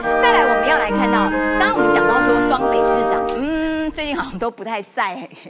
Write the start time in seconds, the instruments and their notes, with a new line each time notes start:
0.00 bassoon D#3, clarinet A#3, oboe G4, flute D#5
0.87 bassoon G3, clarinet D#4, flute A#4, oboe A#4
1.30 bassoon G#3, oboe G#4, flute C5
1.71 bassoon D3, clarinet F4, oboe F4, flute A#4
2.12 bassoon A#2, clarinet D4
2.55 bassoon D#3, clarinet A#3, oboe D#4, flute G4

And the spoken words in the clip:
再来，我们要来看到，刚刚我们讲到说双北市长，嗯，最近好像都不太在